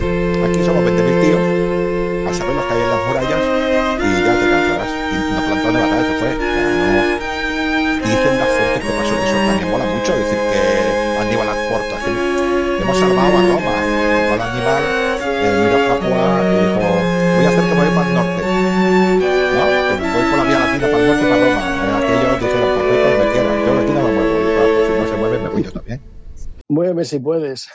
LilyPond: <<
  \new Staff \with { instrumentName = "violin" } { \time 4/4 \tempo 4 = 75 c''2. cis''4 | dis''4 f''4 g''2 | gis''4 g''4 gis''4 ais''4 | gis''1 |
ais''4 gis''4 fis''4 f''4 | dis''4 gis''2 a''4 | g''4 a''8 gis''8 fis''4. e''8 | d''2 cis''2 | }
  \new Staff \with { instrumentName = "violin" } { \time 4/4 a'2. ais'4 | c''4 ais'2.~ | ais'2 c''4 cis''4 | c''2. cis''4~ |
cis''4 c''4 cis''2~ | cis''4 c''4 cis''2 | d''4 e''4 a'8 b'8 cis''4 | b'2 a'2 | }
  \new Staff \with { instrumentName = "viola" } { \time 4/4 f'1 | dis'4 f'4 dis'2 | f'4 dis'2.~ | dis'2. f'4 |
fis'8 f'8 dis'4 ais'4 gis'4 | ais'4 gis'2 fis'4~ | fis'4 e'4 d'4 cis'4 | fis'4 e'2. | }
  \new Staff \with { instrumentName = "cello" } { \time 4/4 f2. ais4 | c'4 d'4 dis'2 | d'4 dis'4 c'8 ais8 gis8 g8 | gis2. cis'4 |
fis4 gis4 ais8 c'8 cis'4 | fis4 f2 fis4 | b4 cis'4 d'4 ais4 | b8 a8 gis4 a2 | }
>>